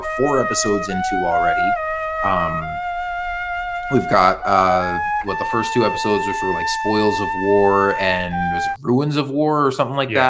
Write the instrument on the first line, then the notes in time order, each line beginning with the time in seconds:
flute
0.01 D#5
0.88 F#5
1.32 F5
1.75 D#5
2.61 F5
4.40 F#5
4.79 G#5
5.25 A5
8.31 G5